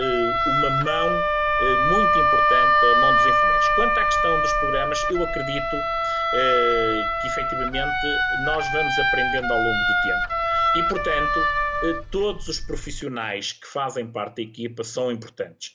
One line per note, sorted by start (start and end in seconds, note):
0.00 0.84 E5
0.84 5.13 D5
5.14 7.71 E5
7.72 8.58 F#5
8.58 9.41 G5
9.41 10.27 F5
10.29 10.93 E5
10.94 12.02 D5